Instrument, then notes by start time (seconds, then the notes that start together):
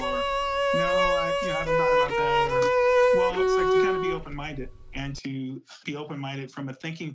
violin
0.00 C#5
1.66 B4
2.09 A#4
2.49 B4
3.35 F#4